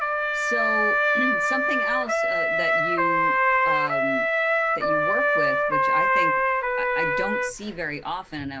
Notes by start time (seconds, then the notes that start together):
0.00 D5
2.07 E5
2.97 C5
3.88 E5
4.80 D5
5.71 C5
6.62 B4